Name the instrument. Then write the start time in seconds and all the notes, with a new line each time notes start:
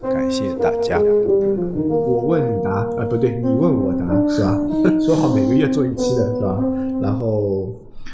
tuba
0.02 C4
0.59 A#3
0.93 G#3
1.27 G3
1.56 F3
1.74 D#3
1.89 A#3
3.42 C4
4.09 D4
4.69 D#4
5.30 C4
5.97 B3
6.57 C4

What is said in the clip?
感谢大家。我问你答，啊，不对，你问我答，是吧？说好每个月做一期的是吧？然后，